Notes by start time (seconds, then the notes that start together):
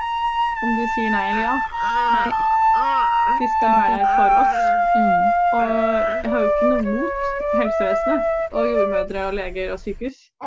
0.00 A#5
0.55 A5
1.71 A#5
2.30 A5
2.82 A#5
3.40 A5
3.98 G5
4.52 F5
5.65 E5
6.25 D5
6.83 C#5
7.39 D5
7.64 E5
8.53 D5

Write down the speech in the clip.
om du sier nei eller ja. Nei. De skal være der for oss. Mm. Og jeg har jo ikke noe mot helsevesenet og jordmødre og leger og sykehus.